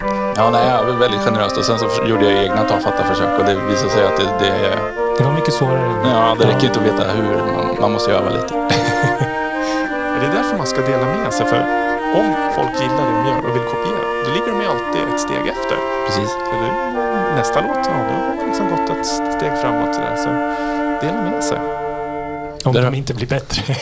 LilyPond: <<
  \new Staff \with { instrumentName = "flute" } { \time 4/4 \tempo 4 = 85 d''2 dis''4 f''4 | g''8 f''8 dis''4 f''8 dis''8 d''4 | c''4 ais'4 c''4 d''8 dis''8 | f''4 g''2 dis''4 |
f''4 g''4 a''4 ais''4~ | ais''2. a''4 | g''2 a''4 f''4~ | f''1 | }
  \new Staff \with { instrumentName = "saxophone" } { \time 4/4 b'8 c''8 d''4. c''8 b'8 c''8 | d''4 c''2 ais'4 | a'4 g'4 f'2 | ais'4. c''8 d''4 c''4~ |
c''8 ais'4. c''4 d''4~ | d''2 c''2 | d''4 c''8 ais'8 a'2~ | a'1 | }
  \new Staff \with { instrumentName = "cello" } { \time 4/4 g'2. f'8 dis'8 | d'4 g'4 f'2~ | f'8 dis'8 d'4 c'4 ais4~ | ais8 f'8 dis'4 d'4 g'4 |
f'4 dis'8 d'16 dis'4~ dis'16 f'4~ | f'2 g'4 f'4~ | f'4 e'2 d'4~ | d'1 | }
  \new Staff \with { instrumentName = "bassoon" } { \time 4/4 g8 a8 b8 g8 c'8 ais8 d'8 c'8 | b4 c'8 ais8 a4 ais4 | f4 g4 a4 ais8 c'8 | d'4 dis'4 b4 c'4 |
d'4 dis'4 c'4 ais4~ | ais4 d'4 e'4 f'4 | ais4 c'4 cis'4 d'4~ | d'2 d2 | }
>>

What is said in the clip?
Ja, nej, jag var väldigt generöst och sen så gjorde jag egna tafatta försök och det visade sig att det, det, det var mycket svårare än... ja, det räcker inte att veta hur, man, man måste öva lite. Ja, Det är därför man ska dela med sig. För om folk gillar det de gör och vill kopiera, då ligger de ju alltid ett steg efter. Precis. För du, nästa låt, ja då har man liksom gått ett steg framåt. Så, där. så dela med sig. Om Där- de inte blir bättre.